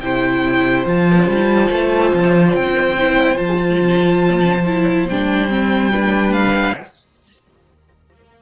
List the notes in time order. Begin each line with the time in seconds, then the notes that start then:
0.00 C3 E4 C5 G5
0.86 F3 F4 A5
1.27 G3
1.70 A3
2.13 F3
2.54 C4 G5
2.98 E4
3.35 F3 F4 A5
4.66 E4
5.08 G3 D4 G5
5.48 C4
5.91 D4 B4
6.32 F5